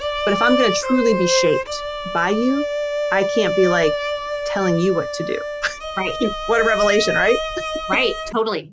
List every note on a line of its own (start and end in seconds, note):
0.00 0.82 D5
0.82 1.65 C5
1.66 5.80 D5
5.80 8.30 D#5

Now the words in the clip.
but if I'm going to truly be shaped by you, I can't be like telling you what to do. Right. what a revelation, right? Right. Totally.